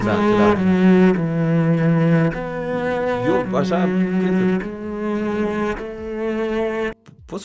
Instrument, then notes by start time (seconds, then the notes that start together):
cello
0.01 G#3
0.57 F#3
1.16 E3
2.33 B3
3.45 F#3
4.62 G#3
5.77 A3